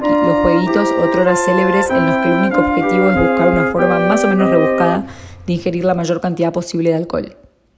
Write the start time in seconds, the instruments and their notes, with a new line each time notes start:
0.00 tuba D4, trombone F4, horn D5, trumpet A#5
0.64 tuba E4, trombone G4, horn C5
1.24 trombone F4, tuba F4, trumpet A5
1.88 tuba C4, trombone E4, trumpet G5
2.50 tuba D4, trombone F4, trumpet F5
2.81 trombone G4, horn B4
3.12 tuba C4, trombone G#4, horn C5
3.76 tuba B3, trombone G4, horn D5, trumpet G5
4.36 tuba C4, horn C5, trumpet D#5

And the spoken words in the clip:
los jueguitos célebres en los que el único objetivo es buscar una forma más o menos rebuscada de ingerir la mayor cantidad posible de alcohol.